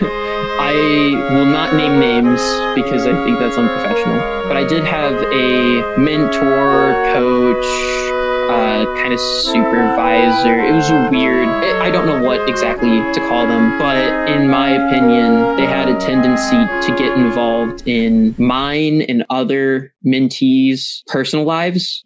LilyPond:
<<
  \new Staff \with { instrumentName = "flute" } { \time 4/4 \tempo 4 = 108 dis''2 f''4 fis''4 | gis''4 f''2. | dis''2. e''4 | fis''4 dis''2.~ |
dis''4 e''8 fis''8 g''4 fis''4 | e''4 dis''2 cis''4~ | cis''4 dis''4 f''2 | dis''2 cis''2 | }
  \new Staff \with { instrumentName = "oboe" } { \time 4/4 c''2 cis''2 | dis''4 cis''2.~ | cis''4 c''2 cis''4~ | cis''4 b'2.~ |
b'4 a'4 b'4 c''4 | cis''2 c''4 gis'4~ | gis'2. ais'4~ | ais'4 gis'2. | }
  \new Staff \with { instrumentName = "clarinet" } { \time 4/4 gis'2. ais'4 | gis'2. ais'4~ | ais'4 gis'2. | fis'1~ |
fis'4 e'2~ e'8 dis'8 | e'4 a'4 gis'8 fis'8 e'4~ | e'4 dis'4 cis'2~ | cis'4 c'4 f'2 | }
  \new Staff \with { instrumentName = "bassoon" } { \time 4/4 gis2 cis'4 c'8 ais8 | c'4 cis'4. c'8 ais8 gis8 | fis4 gis2 cis'4 | ais4 b2.~ |
b4 c'4 b4 a4~ | a8 gis8 fis4 gis4 cis4 | cis'4 c'4 cis'4 ais4 | fis4 gis4 cis2 | }
>>